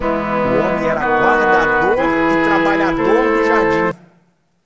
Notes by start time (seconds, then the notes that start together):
0.00 E3 G#3 B3 E4
0.98 D#3 B3 F#4 B4
1.96 E3 E4 G#4
2.97 A3 A4 C5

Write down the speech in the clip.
O homem era guardador e trabalhador do jardim.